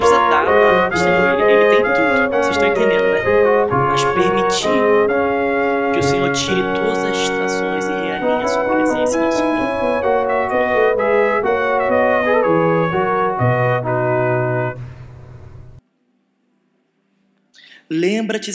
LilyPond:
<<
  \new Staff \with { instrumentName = "trumpet" } { \time 4/4 \tempo 4 = 130 cis''4 dis''4 f''4 dis''4 | f''4 fis''8 f''8 dis''2 | cis''2 dis''4 f''4~ | f''2 fis''2~ |
fis''2.~ fis''8. gis''16~ | gis''4.~ gis''16 fis''8 e''8 dis''4 e''16~ | e''8. fis''8. e''16 dis''4~ dis''16 cis''4~ | cis''4 dis''4 b'2 | }
  \new Staff \with { instrumentName = "horn" } { \time 4/4 ais'4 c''4 cis''4 c''4 | cis''2. c''4 | gis'4 ais'4 gis'2~ | gis'2 ais'2~ |
ais'4.~ ais'16 b'2~ b'16~ | b'8. cis''2 b'4~ b'16~ | b'8. cis''4.~ cis''16 b'4. | ais'4 b'4 fis'2 | }
  \new Staff \with { instrumentName = "trombone" } { \time 4/4 f'4 fis'4 gis'2~ | gis'4 cis'4 ais'4 gis'8 fis'8 | f'4 fis'4 c'4 cis'4~ | cis'1~ |
cis'4.~ cis'16 dis'8 e'8 fis'8 dis'8 e'16~ | e'4.~ e'16 fis'2 gis'16~ | gis'8. fis'4.~ fis'16 gis'16 a'16 gis'4 | fis'2 dis'2 | }
  \new Staff \with { instrumentName = "tuba" } { \time 4/4 ais4 gis8 fis8 f8 fis8 gis4 | cis'8 c'8 ais8 gis8 fis4 gis4 | cis4 fis4 gis4 cis'4~ | cis'4 cis4 fis2~ |
fis4.~ fis16 b8 cis'8 dis'8 b8 e'16~ | e'16 dis'8 cis'8 b8 ais4 b8 a8 gis16~ | gis8. ais4 b4~ b16 e4 | fis4 b,2. | }
>>